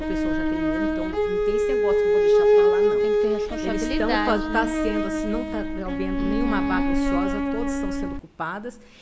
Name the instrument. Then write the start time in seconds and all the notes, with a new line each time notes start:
viola
0.00 D#4
1.12 G#4
3.49 D#4
5.86 C#4